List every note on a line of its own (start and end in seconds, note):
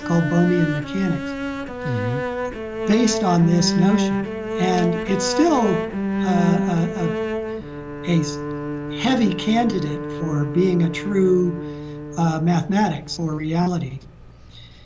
0.00 0.83 D4
0.83 1.67 C#4
1.67 2.51 B3
2.53 3.38 A3
3.40 4.24 G3
4.24 5.06 A3
5.06 5.46 B3
5.46 5.88 A3
5.93 6.75 G3
6.75 7.59 A3
7.59 13.30 D3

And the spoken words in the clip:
called Bohmian mechanics mm-hmm. based on this notion. And it's still a, a, a, heavy candidate for being a true uh, mathematics or reality.